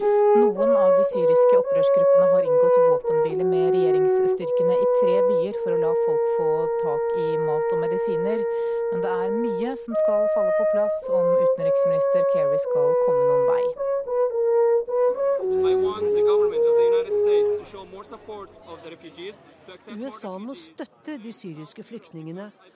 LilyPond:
\new Staff \with { instrumentName = "horn" } { \time 4/4 \tempo 4 = 109 gis'4 cis''4 b'4 cis''4~ | cis''8 b'4 ais'8 fis'2 | b'2 ais'2~ | ais'1~ |
ais'2 dis''2 | c''4 cis''2 b'4~ | b'4 cis''8 b'8 ais'4 b'8 cis''8 | fis'4 gis'4 ais'4 gis'4 | }